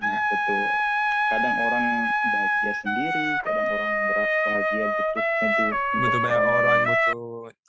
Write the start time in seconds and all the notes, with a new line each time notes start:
0.00 G#5
2.85 F#5
3.45 D#5
5.15 E5
5.71 C#5
6.29 D5
6.85 E5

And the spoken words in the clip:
Nah, betul. Kadang orang bahagia sendiri, kadang orang bahagia butuh untuk Butuh untuk banyak orang, yang- butuh